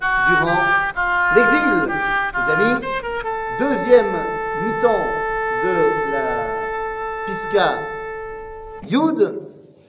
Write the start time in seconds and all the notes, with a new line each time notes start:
0.00 F#4
0.46 G4
0.95 F4
1.87 G4
2.33 F4
2.81 C5
3.02 A#4
3.23 A4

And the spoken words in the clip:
durant l'exil. Les amis, deuxième mi-temps de la Pisca Yud, euh,